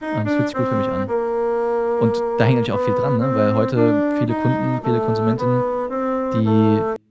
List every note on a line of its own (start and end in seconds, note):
0.01 0.25 D#4
0.25 0.51 D4
0.53 1.07 C4
1.07 2.68 A#3
2.70 3.19 B3
3.19 3.73 C4
3.75 4.28 D4
4.28 4.81 D#4
4.83 5.36 A3
5.37 5.89 B3
5.89 6.42 C4
6.44 6.96 A3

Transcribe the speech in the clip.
Ähm, es fühlt sich gut für mich an. Und da hängt natürlich auch viel dran, ne? weil heute viele Kunden, viele Konsumentinnen, die,